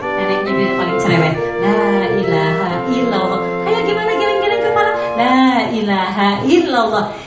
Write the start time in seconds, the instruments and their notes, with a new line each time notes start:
0.00 tuba B3, trombone D4, horn G4, trumpet D5
0.46 tuba C4, trombone C4, trumpet E5
0.87 tuba A3, horn F4, trumpet F5
1.33 trombone A#3, tuba A#3, trumpet D5
2.04 tuba A3
2.22 tuba G3, horn G4, trumpet E5
2.69 tuba F3, trombone C4, horn A4, trumpet F5
4.02 tuba A3, trombone F4, horn C5
4.46 tuba A#3, trombone A#4, horn D5
4.93 trombone F4
5.00 trumpet G#5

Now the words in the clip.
Neneknya biasanya paling cerewet, la ilaha illallah. Kayak gimana geleng-geleng kepala, la ilaha illallah.